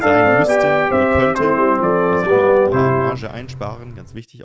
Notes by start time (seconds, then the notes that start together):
0.00 D4 A4 D5 F5
0.24 C4
0.45 B3 G4 G5
0.89 C4 C5 E5
1.34 A3 C4 E4 C5
1.56 G3
1.80 F3 A4 D5
2.25 G3 B3 G4
2.71 C3 E4 C5